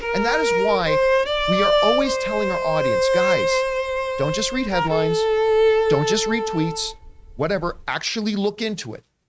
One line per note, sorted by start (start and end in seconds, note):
0.00 0.81 A#4
0.85 1.25 C5
1.26 2.04 D5
2.04 4.68 C5
4.70 4.89 A#4
4.89 6.92 A4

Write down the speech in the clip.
And that is why we are always telling our audience guys don't just read headlines. Don't just read tweets, whatever, actually look into it